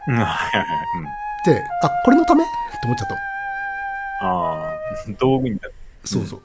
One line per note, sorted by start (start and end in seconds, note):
0.00 0.32 G#5
0.32 1.00 A#5
1.03 1.69 G#5
1.69 2.35 F5
2.35 2.68 A#5
2.70 3.01 G#5
3.01 4.35 G5
4.38 5.05 D#5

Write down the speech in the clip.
うん、はいはいはい。うん。で、あ、これのため？って思っちゃったの。ああ、道具になそうそう。